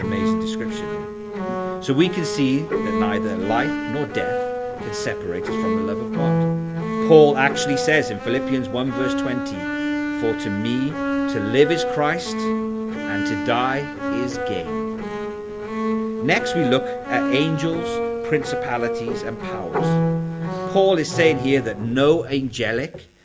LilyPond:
\new Staff \with { instrumentName = "double bass" } { \time 4/4 \tempo 4 = 88 a4 gis4 fis4 gis4 | a4 d'4 b4 gis4 | a4 e4 a4 b4 | c'4 cis'4 d'2 |
cis'4 b4 a4 d'4~ | d'8 cis'8 b8 a8 gis4 a4 | b4 cis'4 ais4 b8 ais8 | gis8 fis8 e4 fis4 b,4 | }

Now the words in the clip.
amazing description there. So we can see that neither life nor death can separate us from the love of God. Paul actually says in Philippians 1, verse 20, For to me to live is Christ, and to die is gain. Next, we look at angels, principalities, and powers. Paul is saying here that no angelic,